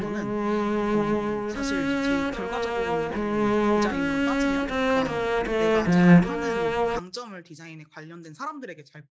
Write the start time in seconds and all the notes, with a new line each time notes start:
0.00 G#3
1.55 C#4
2.32 A#3
3.15 G#3
3.90 C#4
4.69 C4
5.06 A#3
5.46 A3
5.86 F3
6.23 A#3